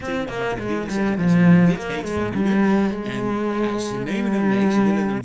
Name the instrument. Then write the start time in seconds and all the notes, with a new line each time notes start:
cello
0.01 C4
0.28 A#3
0.59 G#3
0.89 G3
1.17 F3
1.76 A#3
2.03 G#3
2.34 G3
2.90 G#3
4.06 G3